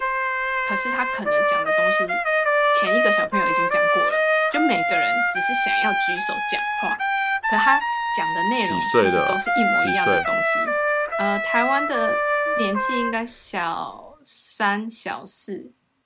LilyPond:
\new Staff \with { instrumentName = "trumpet" } { \time 4/4 \tempo 4 = 146 c''2. d''4 | dis''4 f''8 dis''8 d''4 dis''4 | c''4 d''4 dis''4 f''4~ | f''4 g''2 gis''4~ |
gis''4 g''4 a''4 ais''4~ | ais''2 g''4 f''4 | g''4 e''4 d''4 e''4~ | e''4 d''2 c''4 | }